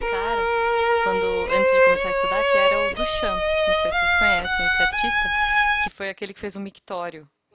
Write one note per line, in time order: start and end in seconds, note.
0.00 1.47 A#4
1.47 1.95 C5
1.95 2.93 C#5
2.96 3.91 D#5
3.91 4.40 F5
4.44 4.92 F#5
4.92 5.88 G#5